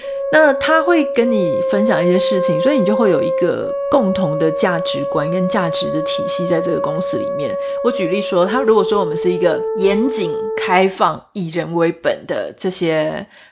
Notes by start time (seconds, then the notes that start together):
0.00 C#5
1.19 C5
3.59 C#5
8.39 A4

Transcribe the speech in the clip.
那他会跟你分享一些事情，所以你就会有一个共同的价值观跟价值的体系在这个公司里面。我举例说，他如果说我们是一个严谨、开放、以人为本的这些。